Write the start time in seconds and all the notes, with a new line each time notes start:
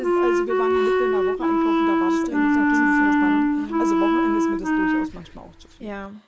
0.00 F4
0.46 F#4
1.38 E4
2.30 D4
3.69 E4
4.60 D#4